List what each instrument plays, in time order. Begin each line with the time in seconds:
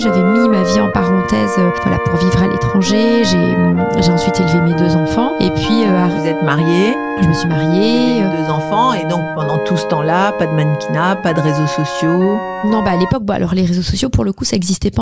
0.00 tuba A3, trombone C4, horn C5, trumpet F5
0.49 trumpet D#5
0.91 tuba A#3, trombone F4, horn A#4, trumpet D5
2.79 tuba C4, trombone D#4, trumpet D#5
3.30 horn A4
3.75 tuba A#3, trombone D4, horn A#4, trumpet F5
4.69 trombone D#4, tuba D#4, trumpet G5
5.62 tuba D4, trombone F4
6.11 trombone D#4
6.55 trombone F4, trumpet G#5
7.48 trombone D#4, tuba D#4, trumpet G5
8.48 tuba D#3
9.37 tuba G#3, horn C5, trumpet G#5
11.26 tuba C#4, trombone F4, horn C#5
12.18 tuba F#3, trombone F#4, trumpet A#5
12.69 trombone F4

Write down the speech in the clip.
J'avais mis ma vie en parenthèse. euh, voilà pour vivre à l'étranger. J'ai hum, j'ai ensuite élevé mes deux enfants et puis euh, Vous êtes mariés, je me suis mariée. eu euh, deux enfants, et donc pendant tout ce temps-là, pas de mannequinat, pas de réseaux sociaux. Non, bah à l'époque, bah, alors les réseaux sociaux, pour le coup, ça n'existait pas